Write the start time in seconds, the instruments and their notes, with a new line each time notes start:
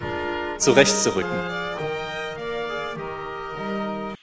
0.00 double bass G#3, trombone D4, violin F4, oboe A#4
0.58 double bass G3, trombone D#4, violin A#4, oboe D#5
1.16 double bass F3, trombone G#4, violin C5, oboe F5
1.48 violin D5
1.76 double bass D#3, trombone A#4, violin D#5, oboe G5
2.36 double bass A#3, violin D5, oboe F5
2.68 trombone G#4
2.95 double bass D#3, trombone G4, violin A#4, oboe D#5
3.56 double bass G3, trombone D#4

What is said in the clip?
zurechtzurücken.